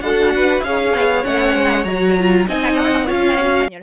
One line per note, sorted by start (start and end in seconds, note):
0.00 0.62 D4
0.00 0.64 F#4
0.00 0.34 A4
0.00 0.61 F#5
0.35 0.65 B4
0.62 0.93 C#4
0.62 1.23 G#4
0.62 2.47 C#5
0.62 1.24 F5
0.93 1.24 B3
1.23 1.55 A3
1.23 1.84 C#4
1.23 1.84 F#5
1.55 1.85 G#3
1.84 2.46 F#3
1.84 2.16 F#4
1.84 2.45 A#5
2.18 2.47 F4
2.47 3.09 C4
2.47 3.07 D#4
2.47 3.06 D#5
2.47 2.76 G#5
2.76 3.06 F#5
3.06 3.68 C#4
3.06 3.37 F4
3.06 3.67 C#5
3.06 3.68 F5
3.40 3.68 F#4